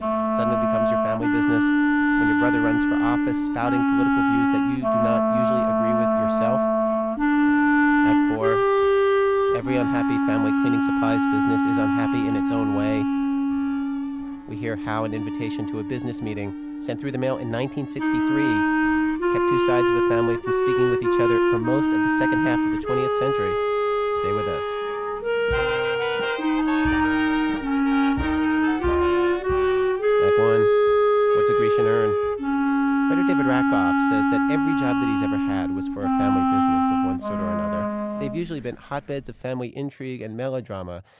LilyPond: \new Staff \with { instrumentName = "clarinet" } { \time 4/4 \tempo 4 = 50 a4 d'2 cis'4 | a2 d'4 g'4 | cis'1 | d'2. dis'4 |
f'4 fis'8 f'8 dis'4 gis'4~ | gis'4 ais'4 dis'4 cis'8 dis'8 | f'8 fis'8 gis'2 cis'4~ | cis'2 c'4 gis4 | }